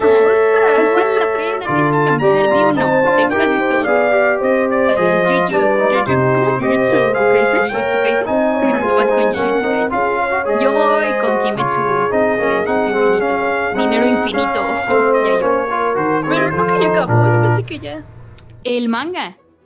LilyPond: <<
  \new Staff \with { instrumentName = "trumpet" } { \time 4/4 \tempo 4 = 109 e''2. d''8 a''8 | ais''4 a''4 g''4 f''4 | dis''8 d''8 dis''4 d''4 c''4 | dis''4 f''4 g''4 gis''4~ |
gis''4 fis''4 f''4 dis''4~ | dis''4 cis''4 dis''4 fis''4 | f''4 fis''4 f''4. dis''8 | cis''4 c''8 cis''16 dis''16 c''4 ais'4 | }
  \new Staff \with { instrumentName = "horn" } { \time 4/4 cis''2. a'4 | d''4 c''4 ais'8 c''8 d''4 | c''2 b'4 g'4 | c''2 cis''4 dis''8 cis''8 |
c''4 ais'4 gis'8 cis''4. | c''4 gis'2.~ | gis'2~ gis'8 ais'8 c''4~ | c''8 ais'4 a'16 g'16 a'4 f'4 | }
  \new Staff \with { instrumentName = "trombone" } { \time 4/4 a'2. f'4 | g'8 f'8 dis'8 f'8 g'4 gis'8 g'8~ | g'4 gis'8 f'8 d'8 dis'16 f'16 dis'4 | g'4 gis'4 ais'4 dis'4 |
f'8 dis'8 cis'8 dis'8 f'8. fis'16 gis'8 dis'8 | gis'8 fis'8 f'4 dis'8 cis'8 dis'8 c'8 | cis'4 dis'4 cis'4 c'4 | cis'8 f'8 fis'8 c'8 f'8 dis'8 d'4 | }
  \new Staff \with { instrumentName = "tuba" } { \time 4/4 a2. d4 | g4 c'8 d'8 dis'4 b4 | c'4 f4 g4 c4 | c'8 ais8 gis4 ais4 c'4 |
gis4 ais8 c'8 cis'4 gis4~ | gis4 cis4 c'8 ais8 c'8 gis8 | cis'4 c'4 cis'4 a4 | ais4 dis4 f4 ais,4 | }
>>